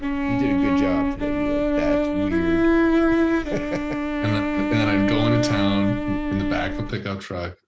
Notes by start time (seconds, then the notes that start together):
0.00 C#4
1.20 D4
2.30 E4
3.45 D4